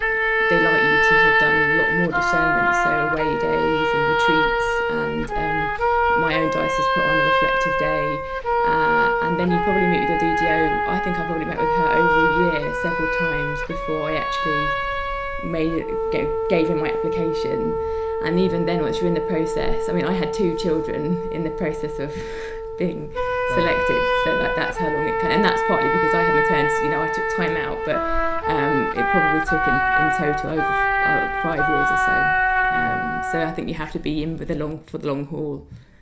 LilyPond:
\new Staff \with { instrumentName = "oboe" } { \time 4/4 \tempo 4 = 57 a'2 f'4 ais'4~ | ais'4 gis'8 ais'8 c''2 | ais'4 gis'2 ais'4 | b'4 cis''2 a'4~ |
a'1~ | a'2 b'4. a'8~ | a'2~ a'8 e'8 a'8 g'8 | fis'4 g'4 fis'2 | }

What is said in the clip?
they like you to have done a lot more discernment, so away days and retreats, and um, my own diocese put on a reflective day. Uh, and then you probably meet with your DDO. I think I probably met with her over a year, several times before I actually made gave in my application. And even then, once you're in the process, I mean, I had two children in the process of being selected. So that that's how long it can, and that's partly because I had maternity. You know, I took time out, but um, it probably took in in total over uh, five years or so. Um, right. So I think you have to be in with the long for the long haul.